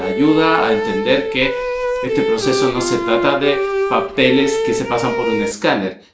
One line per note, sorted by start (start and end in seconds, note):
0.00 1.38 A4
1.40 2.07 B4
2.07 2.41 A4
2.41 2.75 G4
2.75 3.40 F4
3.40 4.09 G4
4.17 4.83 A4
4.83 5.52 A#4